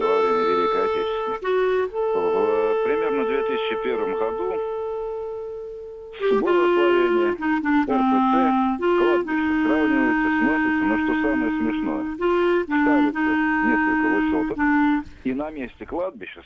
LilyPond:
\new Staff \with { instrumentName = "clarinet" } { \time 4/4 \tempo 4 = 128 a'2. fis'4 | a'1~ | a'1~ | a'4~ a'16 g'8 f'2 dis'16~ |
dis'16 d'8 c'2 f'4 dis'16~ | dis'1~ | dis'2 f'4 d'4 | dis'2. d'4 | }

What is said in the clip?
во время Великой Отечественной. В примерно 2001 году с благословения РПЦ кладбище сравнивается, сносится, но что самое смешное, ставится несколько высоток, и на месте кладбища